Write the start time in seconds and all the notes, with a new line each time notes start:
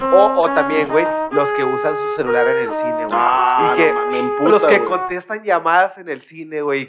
0.00 C4
0.44 C#4
0.89 D#4
1.31 G#4
2.25 A#4
2.69 D#4
3.11 F4
3.36 F#4
3.57 G#4
4.89 F#4